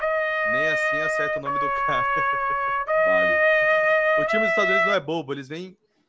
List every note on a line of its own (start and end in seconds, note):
0.00 1.41 D#5
1.45 2.87 C#5
2.87 4.27 D#5
4.27 4.94 E5